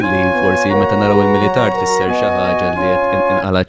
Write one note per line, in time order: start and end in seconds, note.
0.00 0.33 C#4
0.00 0.70 F4
0.00 1.03 C#5
0.00 0.69 G#5
0.33 0.68 B3
0.69 1.04 A#3
0.69 2.75 F#4
0.69 2.07 A#5
1.05 1.39 G#3
1.05 1.40 B4
1.39 2.06 F#3
1.39 1.74 C#5
1.74 2.07 A#4
2.06 2.75 B3
2.06 2.76 D#5
2.06 3.45 G#5
2.75 3.44 C#4
2.75 3.44 F4
2.75 3.45 C#5